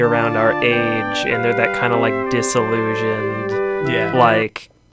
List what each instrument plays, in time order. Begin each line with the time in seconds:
0.00 tuba D4, horn F4, trumpet D5 A5
0.66 tuba B3, horn D4, trumpet G5
1.29 tuba G3, horn G4, trumpet B4 F5
1.91 tuba C4, trumpet C5 E5
2.25 trumpet D5
2.55 tuba F#3, horn A4
3.17 tuba G3, horn G4
3.50 trumpet B4
3.81 tuba E3, trumpet E5
4.12 horn F4, trumpet D5